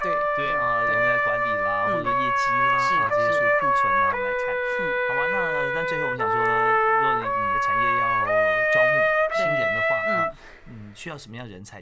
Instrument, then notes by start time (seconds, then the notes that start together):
trumpet
0.00 D5
2.05 C#5
3.09 D5
3.60 C#5
4.12 B4
6.18 A4
7.23 C#5
8.26 D#5
9.30 E5